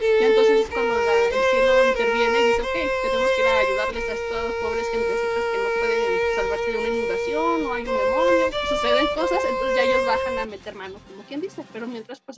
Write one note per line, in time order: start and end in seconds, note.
0.00 0.65 A4
0.71 1.30 A#4
1.30 1.94 C5
1.94 2.59 A#4
2.62 3.92 C5
3.93 7.84 A#4
7.86 8.51 C5
8.51 9.17 D5
9.18 10.45 C5